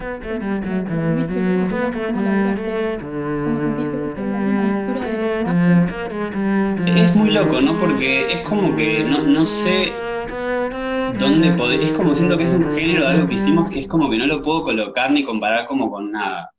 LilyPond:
\new Staff \with { instrumentName = "cello" } { \time 4/4 \tempo 4 = 140 b8 a8 g8 fis8 e4 fis4 | b8 a8 g4 a4 d4~ | d4.~ d16 g2 a16~ | a8. f4 ais8 gis8 g4 f16~ |
f8. dis4 gis4 ais4 dis16~ | dis2 gis4 ais4 | b4 c'4 g8 f8 dis4 | d4 c8 d8 dis8 f8 g4 | }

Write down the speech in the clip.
lo, viviste vos, digamos, cómo laburaste, cómo sentiste que hay alguna mixtura de lenguajes? Es muy loco, ¿no? Porque es como que no, no sé dónde poder, es como siento que es un género de algo que hicimos que es como que no lo puedo colocar ni comparar como con nada.